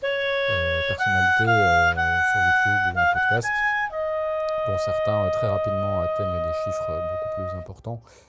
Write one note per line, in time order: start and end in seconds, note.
0.02 0.98 C#5
0.98 1.46 F#5
1.46 1.94 F5
1.95 2.93 F#5
2.94 3.14 F5
3.14 3.38 F#5
3.42 3.90 G#5
3.90 7.68 D#5